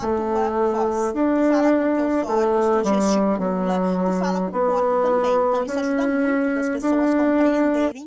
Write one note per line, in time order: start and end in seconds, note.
0.01 1.13 A3
1.13 2.26 D4
2.26 2.83 A3
2.83 3.39 G3
3.39 4.52 F#3
4.52 5.65 B3
5.67 6.80 C#4
6.81 7.92 D4